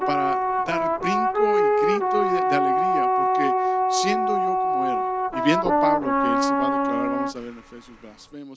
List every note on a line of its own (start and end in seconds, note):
0.00 0.67 F#4
0.67 1.00 E4
1.01 1.34 F#4
1.34 1.99 G#4
1.99 5.32 F#4
5.32 5.65 E4
5.67 6.01 D4
6.01 7.34 C#4